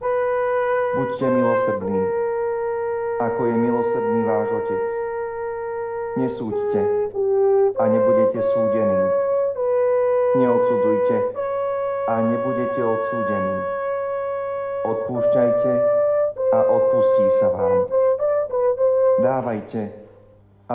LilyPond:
\new Staff \with { instrumentName = "horn" } { \time 4/4 \tempo 4 = 99 b'2 c''4 ais'4~ | ais'1~ | ais'2~ ais'8. gis'4 g'16~ | g'8. c''4 cis''2 b'16~ |
b'2~ b'8. cis''4~ cis''16~ | cis''1~ | cis''4 d''2 c''4~ | c''4 b'8 c''8 d''8 b'8 c''4 | }